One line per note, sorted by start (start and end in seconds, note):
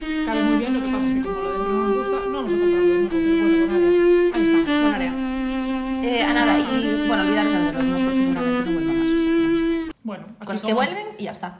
0.01 0.31 D#4
0.31 0.62 D4
0.62 1.24 C4
1.24 2.46 G4
2.46 3.08 F4
3.11 3.69 E4
3.69 4.31 F4
4.35 4.66 E4
4.66 4.93 D4
4.93 6.17 C4
6.19 6.65 D4
6.67 6.82 C4
6.82 7.73 D4
7.73 8.34 C4
8.36 8.65 B3
8.65 9.89 E4